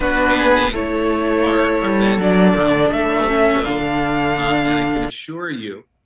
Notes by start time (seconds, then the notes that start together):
0.00 B3 D4 F#4 B4
0.37 G#4
0.72 A3 E4 A4 C#5
1.82 G3
2.17 F#3 D4 D5
2.56 D3
2.90 A3 E5
3.27 C#4
3.63 D3 D4 F5